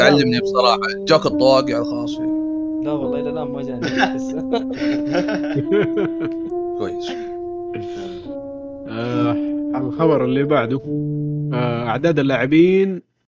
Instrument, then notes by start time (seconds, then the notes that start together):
tuba
0.00 A3
0.37 G3
1.29 D4
2.12 D#4
3.01 B3
3.90 C4
4.77 D4
5.64 E4
6.49 F4
8.25 C#4
9.11 D4
9.97 A3
10.83 D3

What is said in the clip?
علمني بصراحة. جاك الطواقي ع الخاص. لا والله إلى الان ما جاني. لسه كويس. آه الخبر اللي بعده آه أعداد اللاعبين